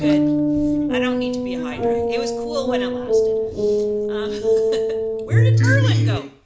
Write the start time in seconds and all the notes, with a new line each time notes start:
0.00 D4
0.89 B3
1.79 A#3
2.65 B3
3.07 A3
3.56 G#3
4.41 A3
5.29 A2